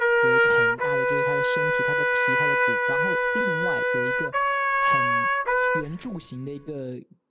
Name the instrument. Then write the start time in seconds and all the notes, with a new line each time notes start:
trumpet
0.00 A#4
0.79 B4
4.32 C#5
5.46 B4